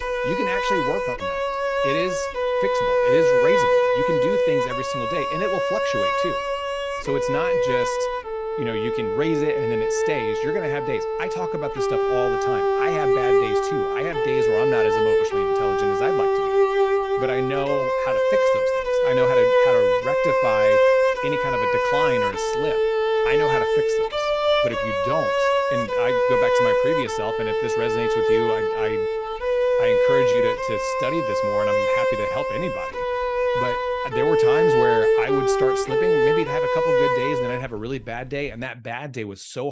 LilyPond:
\new Staff \with { instrumentName = "violin" } { \time 4/4 \tempo 4 = 51 b'4 cis''4 b'2 | cis''2 b'4 a'4~ | a'2 g'2 | a'4 g'2 c''4 |
b'4 c''4 b'4 a'4~ | a'8 d''8 cis''4 b'4 a'4~ | a'4 b'4 c''2 | b'4 a'4 g'8 a'8 b'4 | }